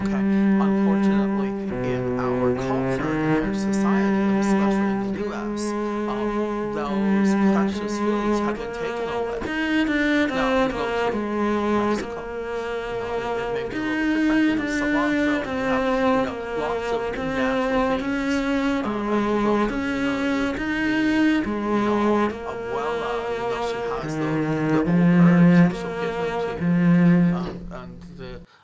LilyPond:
\new Staff \with { instrumentName = "cello" } { \time 4/4 \tempo 4 = 70 g2 b,4 c8 dis8 | g2 gis2 | g4 gis4 ais4 dis'8 d'8 | c'8 ais8 gis4 ais2 |
dis'4 d'4 c'4 ais4 | c'4 cis'4 gis4 cis'4 | dis'4 gis4 ais2 | dis4 f4 ais4 f4 | }